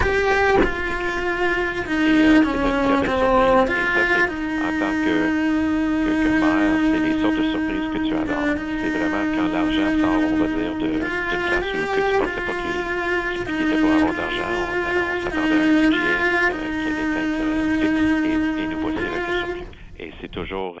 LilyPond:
\new Staff \with { instrumentName = "cello" } { \time 4/4 \tempo 4 = 98 g'4 f'2 dis'4 | cis'4 c'4 f'4 dis'4~ | dis'1~ | dis'4. d'8 dis'2~ |
dis'2 f'4 g'4 | f'2 dis'4 f'4~ | f'4 dis'4 f'4 dis'4~ | dis'2. f'4 | }